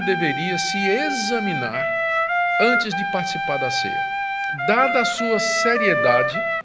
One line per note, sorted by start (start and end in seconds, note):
0.00 1.71 G5
1.72 2.28 E5
2.28 2.85 F5
2.90 4.58 G5
4.58 5.15 F5
5.16 5.74 E5
5.74 6.31 D5
6.33 6.61 E5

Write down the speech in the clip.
deveria se examinar antes de participar da ceia. Dada a sua seriedade